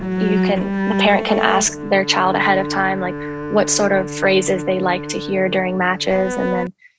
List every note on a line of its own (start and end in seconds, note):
0.00 0.56 F#3
0.59 1.10 G3
1.10 1.65 A3
1.66 6.10 D3
6.12 6.67 B3